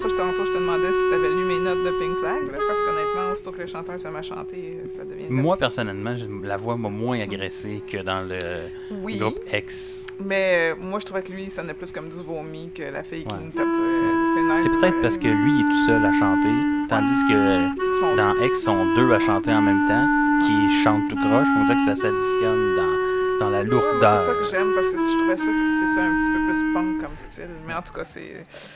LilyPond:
\new Staff \with { instrumentName = "clarinet" } { \time 4/4 \tempo 4 = 71 fis'2. gis'4 | fis'1~ | fis'1~ | fis'1 |
e'2 d'2 | cis'4 fis'4 e'4 d'4~ | d'4 cis'4 fis'2 | gis'4 fis'8 e'8 dis'2 | }